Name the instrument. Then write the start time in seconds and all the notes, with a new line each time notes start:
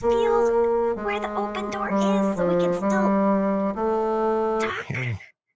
bassoon
0.02 A#3
0.95 G#3
1.89 G3
2.35 F3
2.80 G3
3.75 A3